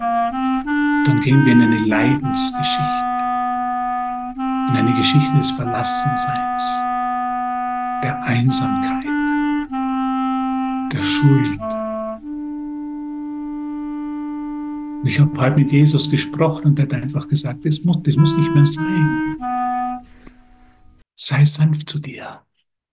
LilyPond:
\new Staff \with { instrumentName = "clarinet" } { \time 4/4 \tempo 4 = 96 ais8 c'8 d'4 dis'4 d'8 c'8 | b2. c'4~ | c'4 b2.~ | b4. c'4 d'4 c'8~ |
c'4. d'4 a4 d'8~ | d'1~ | d'1~ | d'4 e'4 dis'4 b4 | }